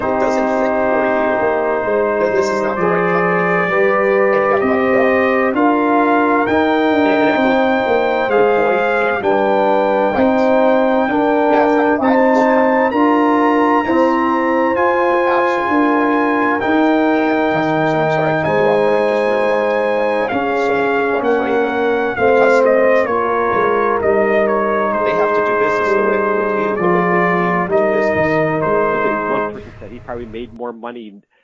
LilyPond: <<
  \new Staff \with { instrumentName = "trumpet" } { \time 4/4 \tempo 4 = 65 c''2. d''4~ | d''4 dis''4 f''4 g''4~ | g''4 f''4 g''2~ | g''4 a''4 ais''2 |
gis''2 g''2 | gis''2 f''4 fis''4 | f''8 dis''8 cis''4 dis''8 cis''8 c''4~ | c''4 d''4 dis''4 c''4 | }
  \new Staff \with { instrumentName = "horn" } { \time 4/4 g'2 c''2 | b'4 c''4 ais'2 | c''2 b'4 c''4 | ais'4 c''4 ais'4 c''4~ |
c''4 ais'2. | c''2 gis'4 ais'4 | c''4 ais'2 gis'4~ | gis'2 ais'4. gis'8 | }
  \new Staff \with { instrumentName = "trombone" } { \time 4/4 dis'2. gis'4 | g'2 f'4 dis'4~ | dis'4 gis'4 d'4 dis'4 | d'4 dis'4 f'4 c'4 |
f'2 dis'2~ | dis'2 cis'2 | c'4 f'4 dis'2~ | dis'4 f'4 dis'2 | }
  \new Staff \with { instrumentName = "tuba" } { \time 4/4 c'4. ais8 gis8 g8 f4 | g4 c'4 d'4 dis'8 d'8 | c'8 ais8 gis4 g4 c'4 | d'4 c'4 d'4 e'4 |
f'4 d'4 dis'4 dis4 | gis2 cis'4 ais4 | a4 ais8 gis8 g4 gis4 | g4 f4 g8 dis8 gis4 | }
>>